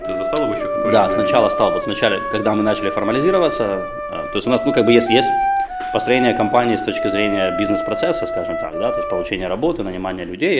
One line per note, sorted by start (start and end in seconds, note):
0.00 0.59 E5
0.59 1.81 D5
1.81 2.42 C#5
2.42 4.41 D5
4.44 5.05 E5
5.05 5.66 G5
5.67 6.87 F#5
6.87 8.70 E5
8.70 9.32 D5